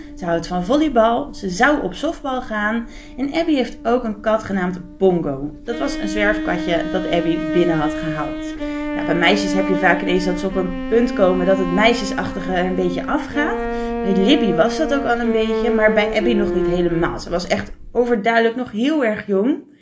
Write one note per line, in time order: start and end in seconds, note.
0.00 5.71 D4
5.71 8.56 D#4
8.58 10.49 D4
10.49 13.32 C4
13.32 15.23 A#3
15.23 16.18 A3
16.20 17.15 F3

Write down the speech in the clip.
Ze houdt van volleybal. Ze zou op softbal gaan. En Abby heeft ook een kat genaamd Bongo. Dat was een zwerfkatje dat Abby binnen had gehaald. Nou, bij meisjes heb je vaak ineens dat ze op een punt komen dat het meisjesachtige een beetje afgaat. Bij Libby was dat ook al een beetje, maar bij Abby nog niet helemaal. Ze was echt overduidelijk nog heel erg jong.